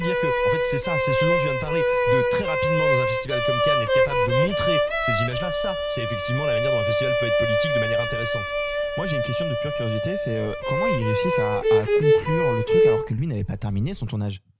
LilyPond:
\new Staff \with { instrumentName = "violin" } { \time 4/4 \tempo 4 = 147 b'2 c''2 | b'2 c''2 | d''4. c''8 b'8 c''8 d''4 | e''4 d''2.~ |
d''1~ | d''1~ | d''2 c''4 b'4~ | b'8 a'8 gis'8 a'8 b'4 a'4 | }